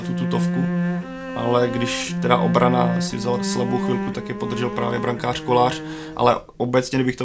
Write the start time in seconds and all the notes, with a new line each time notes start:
0.00 F3
1.02 C4
2.07 F3
3.09 G3
4.13 G#3
5.17 D#3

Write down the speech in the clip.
tu tutovku, ale když teda obrana si vzal slabou chvilku, tak je podržel právě brankář Kolář, ale obecně, kdybych to